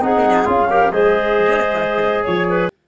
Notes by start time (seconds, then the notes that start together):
0.00 C4 D#4 G#4 F#5
0.45 C#4 F4 F5
0.69 G4 A#4
0.90 G#3 G#4 C5 D#5
2.23 F3 C#5
2.49 B4